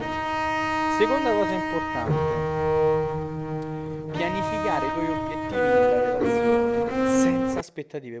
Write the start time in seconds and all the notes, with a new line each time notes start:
0.00 D#4
2.08 D#3
4.14 D#4
5.52 B3
6.24 A#3
6.89 C4